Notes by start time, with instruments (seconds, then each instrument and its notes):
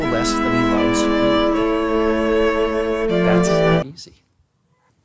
0.00 cello G#3, viola B3, violin E4 E5
0.77 violin D5
1.53 viola A3, cello A3, violin C#5
3.08 cello F3, violin F4 D5
3.44 cello E3, violin G4